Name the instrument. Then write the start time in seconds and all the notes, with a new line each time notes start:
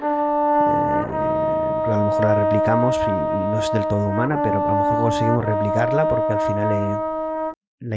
trombone
0.00 D4
1.08 D#4
4.32 D4
5.40 D#4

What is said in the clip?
Eh, a lo mejor la replicamos y, no es del todo humana, pero a lo mejor conseguimos replicarla porque al final eh, la